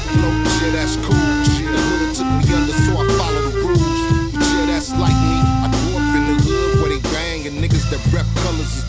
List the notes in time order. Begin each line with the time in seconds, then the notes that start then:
0.04 D#4
1.06 D4
1.62 D#4
2.15 C4
2.45 D4
2.68 D#4
2.96 G4
3.24 G#4
3.52 G4
3.65 F4
3.77 E4
4.30 D4
4.85 C4
5.92 D4
6.45 G4